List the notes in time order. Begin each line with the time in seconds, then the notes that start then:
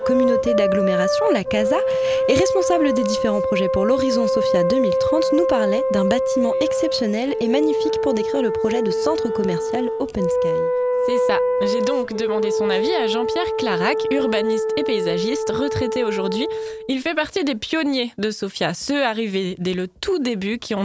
0.00 C5
0.44 D5
1.44 C5
7.27 A4
10.15 B4
12.11 A4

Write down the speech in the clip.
communauté d'agglomération, la CASA, et responsable des différents projets pour l'Horizon Sophia 2030, nous parlait d'un bâtiment exceptionnel et magnifique pour décrire le projet de centre commercial Open Sky. C'est ça. J'ai donc demandé son avis à Jean-Pierre Clarac, urbaniste et paysagiste, retraité aujourd'hui. Il fait partie des pionniers de Sofia, ceux arrivés dès le tout début qui ont